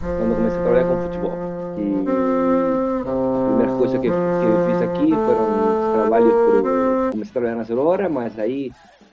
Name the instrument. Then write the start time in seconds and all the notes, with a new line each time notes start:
bassoon
0.01 F3
2.04 C4
3.04 C3
4.05 F3
5.09 A3
6.12 A#3
6.62 C4